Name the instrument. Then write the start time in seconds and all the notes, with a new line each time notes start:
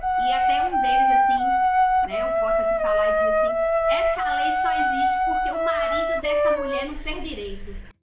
flute
0.00 F#5
0.71 G5
1.37 F#5
2.10 E5
2.78 D#5
3.47 E5
4.15 F#5
5.52 E5
6.23 D5
6.55 C#5